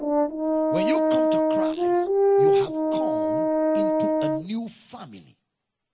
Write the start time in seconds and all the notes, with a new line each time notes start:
0.00 D4
0.29 D#4
1.76 F4
2.05 G4
2.65 D#4